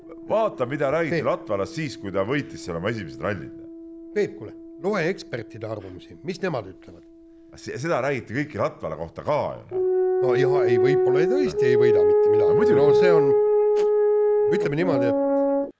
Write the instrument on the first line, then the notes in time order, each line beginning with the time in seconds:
horn
0.00 E4
9.71 F#4
11.53 G#4
14.77 C#4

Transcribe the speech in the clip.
vaata, mida räägiti. Latvalast siis, kui ta võitis seal oma esimesed rallid. Peep, kuule, loe ekspertide arvamusi, mis nemad ütlevad. seda räägiti kõiki Latvala kohta ka ju noh. No ja ei, võib-olla tõesti ei võida mitte midagi. No see on, ütleme niimoodi, et